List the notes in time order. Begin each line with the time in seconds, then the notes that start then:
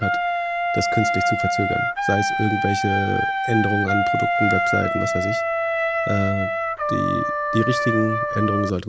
0.00 F5
1.95 G5
3.87 F5
4.82 E5
6.78 D5